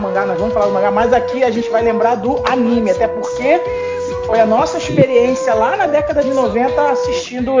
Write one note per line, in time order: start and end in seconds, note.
0.00 1.45 B4
1.46 2.18 A#4
2.18 5.06 B4
5.06 5.79 C5
5.79 6.15 D5
6.16 6.52 C5
6.52 7.24 B4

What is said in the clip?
mangá, nós vamos falar do mangá, mas aqui a gente vai lembrar do anime, até porque foi a nossa experiência lá na década de 90 assistindo